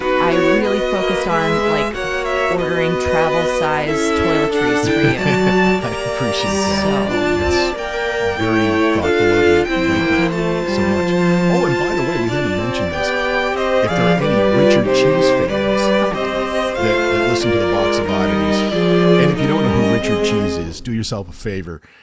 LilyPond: <<
  \new Staff \with { instrumentName = "violin" } { \time 4/4 \tempo 4 = 93 b'8 cis''8 dis''4 e''4 fis''8 e''8 | dis''2 e''4 fis''8 g''8 | a''4 ais''2 a''4 | g''2 f''4 g''4 |
a''1 | g''4 dis''8 f''8 d''4 c''4 | d''4 dis''4 f''4 d''4 | dis''4 d''4 dis''2 | }
  \new Staff \with { instrumentName = "violin" } { \time 4/4 fis'4 b'2 cis''4 | b'2 a'2 | d''1~ | d''4 cis''4 a'4 c''4~ |
c''2. d''4~ | d''4 c''8 d''8 b'4 g'4 | b'4 c''2 ais'4~ | ais'4 gis'4 ais'4 gis'4 | }
  \new Staff \with { instrumentName = "viola" } { \time 4/4 dis'8 e'8 fis'4 gis'4 fis'4~ | fis'2 e'4 d'8 e'8 | fis'4 g'2 f'4 | ais'4 e'4 f'4 e'4 |
f'1 | g'4. gis'8 g'8 f'8 dis'4 | g'2 f'2 | dis'4 f'4 dis'8 cis'8 c'4 | }
  \new Staff \with { instrumentName = "cello" } { \time 4/4 b4. ais8 gis4 ais4 | b2 cis'4 d'4 | fis4 ais4 g4 d'8 c'8 | ais4 a4 d'4 c'8 ais8 |
a8 g8 f4 f'8 e'8 d'8 c'8 | b4 c'8 f8 g4 c4 | g4 c'4 a4 ais8 gis8 | g4 f4 g4 gis4 | }
>>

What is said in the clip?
I really focused on like ordering travel size toiletries for you. I appreciate that. So- that's very thoughtful of you. Thank welcome. you so much. Oh, and by the way, we haven't mentioned this. If there are any Richard Cheese fans oh my goodness. that that listen to the box of oddities, and if you don't know who Richard Cheese is, do yourself a favor